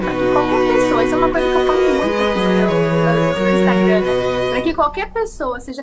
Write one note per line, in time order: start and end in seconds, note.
0.00 1.33 B2
0.00 1.35 D#4
0.00 1.35 F#4
0.00 1.33 B4
1.33 1.67 B3
1.33 2.01 F#4
1.33 3.33 B4
1.33 2.67 D#5
1.67 2.01 A#3
2.01 2.36 G#3
2.01 3.35 G#4
2.36 2.68 F#3
2.67 3.35 E3
2.67 4.00 C#5
3.33 4.01 F#3
3.33 4.69 F#4
3.33 3.99 A#4
3.99 4.68 B2
3.99 4.66 B4
3.99 4.70 D#5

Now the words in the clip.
Para que qualquer pessoa, isso é uma coisa que eu falo muito aqui no meu, no, meu Instagram, né? Para que qualquer pessoa seja